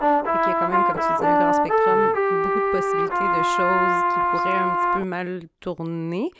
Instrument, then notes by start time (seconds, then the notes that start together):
trombone
0.00 D4
0.25 E4
0.71 F4
0.96 E4
1.21 D4
1.68 A4
2.14 G4
3.10 F4